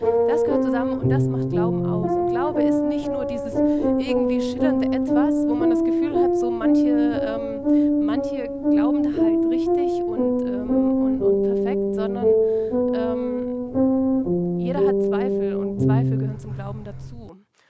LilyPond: \new Staff \with { instrumentName = "tuba" } { \time 4/4 \tempo 4 = 118 ais4 c'4 c4 f4 | f'4 d'4 cis'4 d'8 c'8 | b4 c'4 d'4 e'4 | f'4 d'4 cis'4 d'4 |
cis'4 d'4 e'4 f'4 | b4 c'4 g2 | a4 b2 c'4 | f4 g2 c4 | }